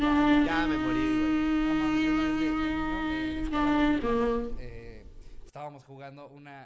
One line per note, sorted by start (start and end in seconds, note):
0.00 0.47 D4
0.49 3.52 D#4
3.52 3.99 D4
4.02 4.49 A#3